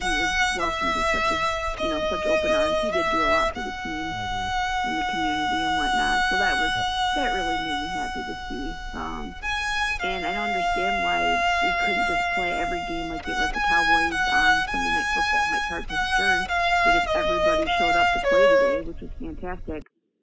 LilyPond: \new Staff \with { instrumentName = "violin" } { \time 4/4 \tempo 4 = 102 fis''4 e''2 dis''4~ | dis''4 e''4 fis''2~ | fis''1~ | fis''1 |
gis''4 f''2.~ | f''2~ f''8 fis''8 gis''4 | fis''4 gis''2 fis''4 | f''4 dis''4 f''4 cis''4 | }